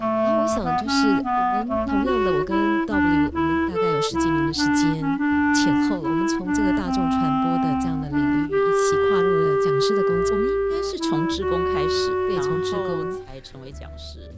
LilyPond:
\new Staff \with { instrumentName = "clarinet" } { \time 4/4 \tempo 4 = 145 a4. b8 cis'4 b4 | a8 cis'8 fis'4 e'4 d'4 | e'4 a'4 e'4 d'4 | cis'8 d'2 e'4 d'8~ |
d'8 c'2. d'8~ | d'8 g'2.~ g'8~ | g'2~ g'8 e'4 fis'8~ | fis'1 | }